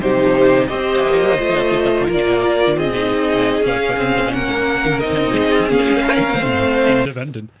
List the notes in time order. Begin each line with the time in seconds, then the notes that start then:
0.00 C3 D#4 G4 C5
0.66 C4 G4 C5 D#5
1.03 A#3
1.37 A3 F4
2.07 A#3 A#4 D5
2.76 C4 G#4 D#5
2.95 D#4
3.61 C#4 F5
3.96 C4
4.33 A#3 A#4 F#5
4.99 C4 D#4 D#5
5.31 G#4
5.68 C#4 F5
6.07 A#4
6.38 A3 C4 C5